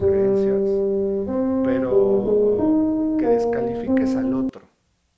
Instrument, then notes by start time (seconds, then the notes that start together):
tuba
0.00 G3
1.26 C4
1.89 G3
2.25 G#3
2.58 D#4
3.23 A#3
3.87 C4